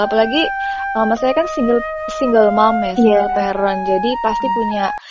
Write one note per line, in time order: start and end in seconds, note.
0.00 1.16 G5
1.16 2.33 D#5
2.33 2.92 F5
2.93 3.52 F#5
3.52 4.11 G#5
4.11 4.70 A#5
4.70 4.98 G#5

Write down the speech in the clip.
apalagi uh, mas saya kan single single mom ya single yeah. parent jadi pasti hmm. punya